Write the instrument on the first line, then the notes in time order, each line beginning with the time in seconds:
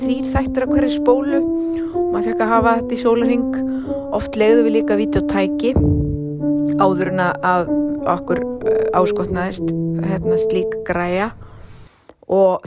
tuba
0.00 C4
0.66 D4
1.28 E4
1.94 F4
2.54 B3
3.19 C4
3.86 C#4
4.46 D4
5.76 D3
6.39 D4
7.02 C#4
7.66 D4
7.98 C#4
8.28 B3
8.63 A3
8.94 G#3
9.28 F#3
9.57 E3
10.22 A3